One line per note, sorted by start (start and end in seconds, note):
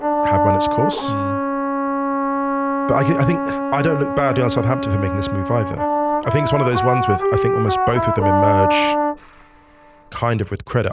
0.00 0.96 D4
0.99 5.76 C#4
5.76 6.23 D4
6.23 6.71 E4
6.73 7.20 F#4
7.20 7.67 G4
7.67 7.91 F#4
7.95 8.19 E4
8.20 9.16 D4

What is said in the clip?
had run its course. Mm. But I, I think I don't look badly on Southampton for making this move either. I think it's one of those ones with I think almost both of them emerge kind of with credit.